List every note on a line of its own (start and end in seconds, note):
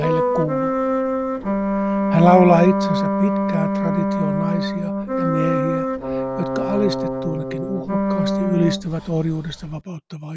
0.00 0.46 B3
0.46 1.38 C4
1.44 5.06 G3
5.06 5.98 C4
6.00 7.84 C3
7.87 8.79 G3